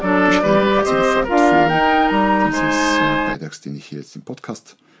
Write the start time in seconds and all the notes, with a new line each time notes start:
0.00 F#3 D4 A4 D5
0.42 G3 G4 B4
0.83 C4 C5 D#5
1.23 F4 A#4 F5
1.30 D4
1.68 D#4 G5
2.09 G3 A#5
2.51 G#3 C5 G#5